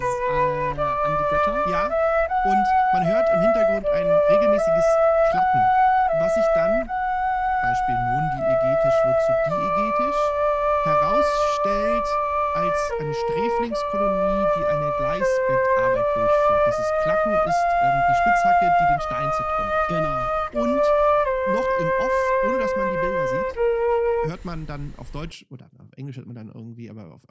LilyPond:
\new Staff \with { instrumentName = "flute" } { \time 4/4 \tempo 4 = 79 b'4 d''4. e''8 fis''4 | e''4 d''4 e''4 fis''4 | e''4 fis''2 e''4~ | e''8 d''2.~ d''8~ |
d''4 ais'4 d''2 | c''4 d''4 dis''4 f''4~ | f''4 dis''2 d''4 | c''2. ais'4 | }